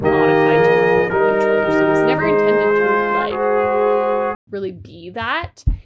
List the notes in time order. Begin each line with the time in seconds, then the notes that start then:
0.00 D#3 A#3 G4 D#5
0.54 F3 G#4
1.09 G3 D#4 A#4
1.62 D#3 G4
2.18 G#3 G#4 C5
2.74 F4
3.29 F#4 G#4 C5